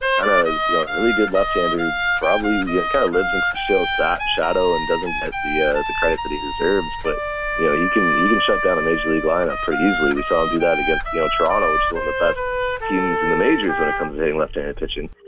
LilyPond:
\new Staff \with { instrumentName = "oboe" } { \time 4/4 \tempo 4 = 136 c''8 d''8 dis''4 f''4 dis''4 | f''4 g''8 f''8 dis''4 f''4 | g''4. gis''8 ais''4. gis''8 | g''4 a''4 ais''2 |
d''1~ | d''4. dis''8 f''4 dis''4 | g''4 e''4 d''4 c''4 | b'4 a'2 g'4 | }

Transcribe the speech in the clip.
Quintana is, you know, a really good left-hander who probably you know, kind of lives in Chris Sale's shadow and doesn't get the uh, the credit that he deserves. But you know, you can you can shut down a major league lineup pretty easily. We saw him do that against you know Toronto, which is one of the best teams in the majors when it comes to hitting left-handed pitching.